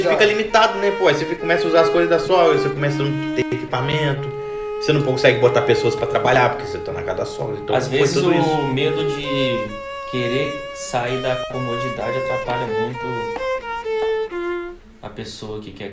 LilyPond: \new Staff \with { instrumentName = "violin" } { \time 4/4 \tempo 4 = 130 g'8 gis'8 ais'2 gis'4~ | gis'4 g'4 dis'2 | ais'4 gis'2.~ | gis'1~ |
gis'2 ais'4 gis'4 | c''4 cis''2. | dis''4 cis''4 c''4 ais'8 a'8 | ais'4 c''8 ais'8 a'4 f'4 | }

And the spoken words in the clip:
já... fica limitado, né? Pô, aí você começa a usar as coisas da sogra, você começa a não ter equipamento, você não consegue botar pessoas para trabalhar, porque você tá na casa da sogra. Então, Às vezes o isso. medo de querer sair da comodidade atrapalha muito a pessoa que quer